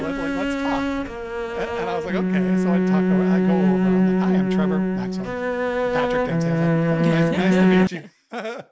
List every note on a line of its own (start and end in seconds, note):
0.00 1.05 C#4
1.06 2.09 A#3
2.09 5.24 F#3
5.24 6.29 B3
6.29 7.34 E3
7.36 7.87 F#3